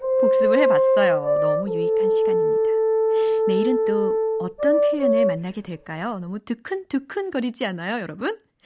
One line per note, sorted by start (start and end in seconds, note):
0.00 1.23 C5
1.23 1.64 D5
1.66 4.56 A4
4.58 4.98 D5
4.98 5.40 C#5